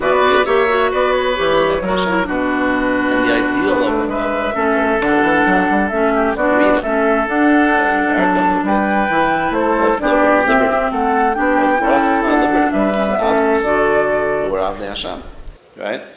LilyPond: <<
  \new Staff \with { instrumentName = "flute" } { \time 4/4 \tempo 4 = 132 d''4 e''4 d''8 cis''4.~ | cis''4 b'2.~ | b'4 e''2 fis''4~ | fis''4 e''4 d''4 e''4 |
fis''2 a''4 g''4~ | g''4 c''4 d''4 e''4 | fis''4 g''2 fis''4 | e''2 d''2 | }
  \new Staff \with { instrumentName = "oboe" } { \time 4/4 b'4 cis''4 b'2 | ais'4 fis'2.~ | fis'4 b'4 a'2~ | a'4. g'8 fis'4 a'4~ |
a'2. b'4~ | b'4 a'4 g'2 | a'4 g'4 a'2 | b'4 a'2. | }
  \new Staff \with { instrumentName = "clarinet" } { \time 4/4 fis'4 g'8 fis'4. g'4 | fis'8 e'8 d'2.~ | d'2 cis'4 d'4~ | d'4 cis'4 d'4 cis'4 |
d'1 | e'2 d'4 c'4~ | c'4 d'4 e'4. d'8~ | d'8 cis'16 b16 cis'4 fis'2 | }
  \new Staff \with { instrumentName = "bassoon" } { \time 4/4 b4 ais4 b4 e4 | fis4 b,2. | b8 a8 gis4 a4 d8 e8 | fis8 g8 a4 b4 a4 |
d'2 fis4 g4 | e4 a4 b4 c'4 | a4 b4 cis'4 d'4 | g4 a4 d2 | }
>>